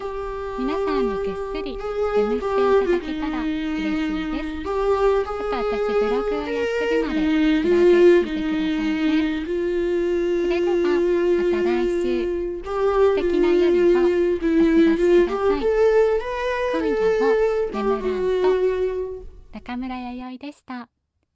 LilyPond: \new Staff \with { instrumentName = "viola" } { \time 4/4 \tempo 4 = 100 g'2. gis'4 | g'8. f'16 dis'2~ dis'8. g'16~ | g'8. gis'2 ais'4 dis'16~ | dis'8. f'4 dis'2 f'16~ |
f'1~ | f'4 g'4 f'2 | e'4 f'8 g'8 a'4 b'4 | a'4. g'8 fis'2 | }